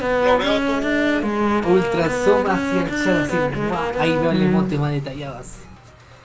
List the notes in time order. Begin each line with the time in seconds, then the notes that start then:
0.00 B3
0.42 C#4
0.82 D4
1.22 G#3
1.63 A#3
2.06 B3
2.46 C#4
2.88 D4
3.29 B3
3.54 G#3
3.73 A#3
3.93 B3
4.30 F#3